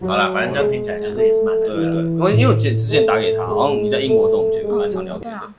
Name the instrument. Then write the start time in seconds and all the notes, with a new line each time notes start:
tuba
0.01 F#3
0.57 G#3
1.16 A3
1.74 E3
2.31 A2
2.89 A3
3.48 G#3
4.07 A3
4.63 G#3
4.91 F#3